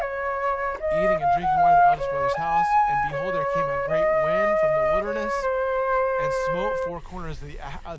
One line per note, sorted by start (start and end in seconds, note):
0.00 0.77 C#5
0.79 1.18 D#5
1.20 1.39 F5
1.41 1.57 F#5
1.57 1.95 F5
1.98 2.33 C#5
2.33 3.10 G#5
3.11 3.88 C#5
3.88 5.03 D#5
5.04 5.41 C#5
5.41 6.95 C5